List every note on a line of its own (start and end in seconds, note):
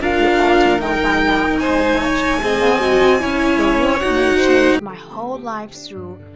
0.00 0.78 D4
0.00 0.80 F4
0.00 1.60 A#4
0.00 0.81 F5
0.78 2.38 D#4
0.78 2.40 D#4
0.78 1.59 G5
1.59 2.00 C5
1.59 3.98 G#5
2.00 2.40 C#5
2.40 3.22 C4
2.40 2.79 G#4
2.40 3.21 D#5
2.79 3.19 F#4
3.19 4.02 C#4
3.19 3.99 E4
3.19 4.37 C#5
3.98 4.79 D#4
3.98 4.79 F#4
3.98 4.78 F#5
4.37 4.77 C5